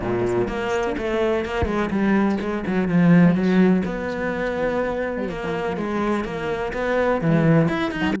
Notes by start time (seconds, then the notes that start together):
0.02 A#2
0.48 A#3
0.97 A3
1.45 A#3
1.65 G#3
1.90 G3
2.40 G#3
2.67 F#3
2.88 F3
3.34 F#3
3.85 B3
5.29 A#3
5.76 G#3
6.24 A#3
6.73 B3
7.21 E3
7.68 E4
7.91 D#4